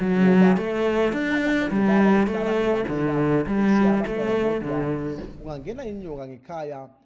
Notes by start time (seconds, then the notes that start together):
0.00 F#3
0.57 A3
1.12 D4
1.70 G3
2.27 A3
2.88 D3
3.46 G3
4.06 A3
4.60 D3